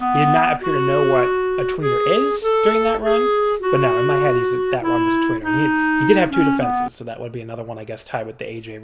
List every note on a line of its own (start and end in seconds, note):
0.00 0.59 B3
0.61 1.79 F#4
1.79 2.39 G#4
2.41 3.01 A4
3.02 3.59 G#4
3.59 4.79 F#4
4.79 5.39 E4
5.41 6.29 D#4
6.29 6.59 C#4
6.59 6.88 B3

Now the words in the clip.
He did not appear to know what a tweener is during that run. But no, in my head, he's that run was a tweener, and he he did have two defenses, so that would be another one, I guess, tied with the AJ